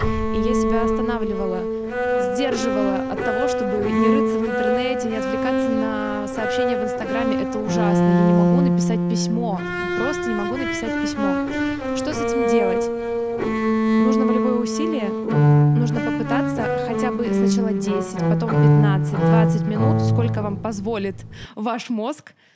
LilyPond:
\new Staff \with { instrumentName = "double bass" } { \time 4/4 \tempo 4 = 94 a2. b4 | c'4 b4 a4 b4 | c'2 b4 c'4 | f2. f'4~ |
f'8 e'8 d'8 cis'8 d'8 c'8 ais4~ | ais4 a2. | d4 d'8 cis'8 b8 a8 g4 | fis8 e8 d4 e4 a,4 | }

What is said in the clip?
И я себя останавливала сдерживала от того, чтобы не рыться в интернете, не отвлекаться на сообщения в Инстаграме. Это ужасно. Я не могу написать письмо. Просто не могу написать письмо. Что с этим делать? Нужно волевое усилие, нужно попытаться хотя бы сначала 10, потом 15, 20 минут, сколько вам позволит ваш мозг,